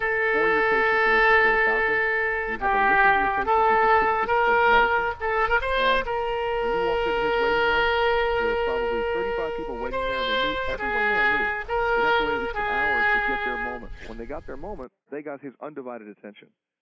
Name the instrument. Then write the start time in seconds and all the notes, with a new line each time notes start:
oboe
0.00 A4
2.60 G4
3.45 A4
4.27 A#4
5.20 A4
5.49 A#4
5.61 C5
6.05 A#4
9.91 C5
10.78 G#4
11.68 A#4
12.54 G#4